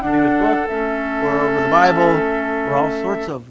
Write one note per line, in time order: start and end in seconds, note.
0.00 0.66 D4
0.00 3.29 A4
0.00 0.67 F#5
0.67 3.29 A3
0.67 3.29 C#4
0.67 3.29 E5